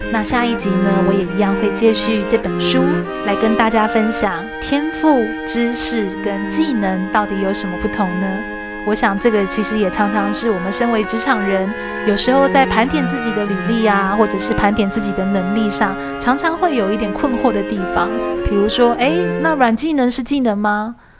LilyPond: <<
  \new Staff \with { instrumentName = "clarinet" } { \time 4/4 \tempo 4 = 98 c''8 ais'8 gis'4 ais'4 c''4 | gis'4 dis''4 f''4 g''4~ | g''2 ais''4 gis''4~ | gis''1~ |
gis''2 fis''4 gis''4 | ais''4 fis''4 gis''4. fis''8 | f''2. dis''4 | c''4 f''8 dis''8 cis''4 c''4 | }
  \new Staff \with { instrumentName = "viola" } { \time 4/4 dis'4 f'4 dis'2 | f'4 g'4 ais'2~ | ais'2. c''4~ | c''2. cis''4 |
dis''4 cis''2 b'4 | ais'4 dis''4. cis''8 c''4 | gis'1~ | gis'4 f'4. g'8 a'4 | }
  \new Staff \with { instrumentName = "cello" } { \time 4/4 gis8 ais8 c'4 ais4 gis8 ais8 | c'8 d'8 dis'4 d'4 dis'4~ | dis'1~ | dis'2. f'4 |
dis'4 f'4 fis'4 f'4 | fis'8 gis'8 ais'4 gis'4 dis'4 | cis'2. dis'4~ | dis'4 c'4 cis'8 dis'8 f'4 | }
  \new Staff \with { instrumentName = "cello" } { \time 4/4 gis8 g8 f4 g4 gis4 | f4 c'4 ais4 dis'4~ | dis'2 g4 gis4~ | gis2. cis'4 |
c'4 b4 ais4 gis4 | fis4 f8 dis8 f8 fis8 gis4 | cis2. gis4~ | gis4 a4 ais4 f4 | }
>>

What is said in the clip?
那下一集呢，我也一样会接续这本书来跟大家分享天赋、知识跟技能到底有什么不同呢？我想，这个其实也常常是我们身为职场人，有时候在盘点自己的履历啊，或者是盘点自己的能力上，常常会有一点困惑的地方。比如说，诶，那软技能是技能吗？